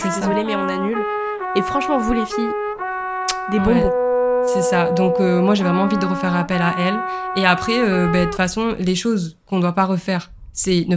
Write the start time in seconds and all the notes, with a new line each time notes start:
0.00 E4
0.25 D#4
0.45 C#4
0.93 G#4
1.39 F#4
2.30 G#4
2.78 F#4
3.71 B3
5.60 C#4
6.50 F#4
7.90 G#4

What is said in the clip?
suis ça. désolée, mais on annule. Et franchement, vous les filles, des Ouais. bonbons. C'est ça. Donc, euh, moi, j'ai vraiment envie de refaire appel à elles. Et après, ben, de toute façon, les choses qu'on ne doit pas refaire, c'est ne